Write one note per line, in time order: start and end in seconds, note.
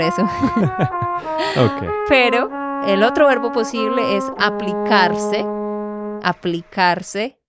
0.00 0.62 F4
0.63 0.91 F#4
0.91 1.22 F4
1.23 1.54 D#4
1.55 1.86 C#4
1.86 2.17 G#4
2.18 2.48 C4
2.48 3.73 C#4
3.73 4.36 C4
4.38 6.25 G#3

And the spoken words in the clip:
eso. ok. Pero el otro verbo posible es aplicarse, aplicarse